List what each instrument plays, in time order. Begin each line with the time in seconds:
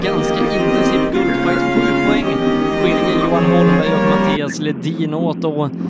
0.00 cello D#3, viola A#3, violin G4 D#5
0.57 viola C4
1.12 cello C#3, viola C#4, violin F4 F5
2.20 cello D#3, violin G4 D#5
2.76 viola C4
3.28 cello F3, violin G#4 C#5
3.84 cello G3, viola A#3, violin A#4